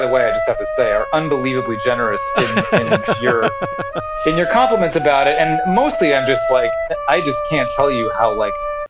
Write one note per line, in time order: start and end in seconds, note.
0.00 0.49 E5
0.52 0.99 D#5
0.99 3.91 C#5
3.91 4.40 D#5
4.42 4.91 E5
4.96 5.90 F#5
5.90 6.89 E5
6.92 8.86 D5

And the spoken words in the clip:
the way, I just have to say, are unbelievably generous in, in your, in your compliments about it. And mostly I'm just like, I just can't tell you how like